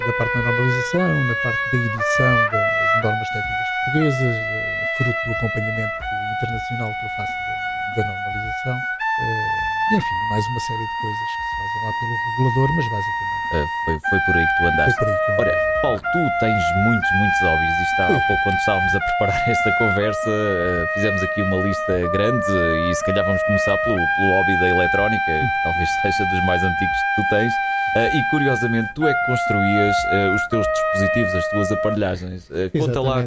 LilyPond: \new Staff \with { instrumentName = "trumpet" } { \time 4/4 \tempo 4 = 60 b'4 cis''4 d''8 e''8 fis''4 | e''2 fis''2~ | fis''4 a''4 ais''2~ | ais''2 g''4 dis''4 |
f''4 g''2 f''4 | dis''2 d''4 dis''4 | g''1~ | g''4 f''4. dis''4. | }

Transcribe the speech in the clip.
da parte da normalização, na parte da edição de normas técnicas portuguesas, fruto do acompanhamento internacional que eu faço da normalização. Uh, e enfim, mais uma série de coisas que se fazem lá pelo regulador, mas basicamente. Uh, foi, foi por aí que tu andaste. Foi por aí que eu andei, Olha, Paulo, tu tens muitos, muitos hobbies e está Ui. há pouco, quando estávamos a preparar esta conversa, uh, fizemos aqui uma lista grande e se calhar vamos começar pelo, pelo hobby da eletrónica, que talvez seja dos mais antigos que tu tens. e curiosamente, tu é que construías os teus dispositivos, as tuas aparelhagens. conta lá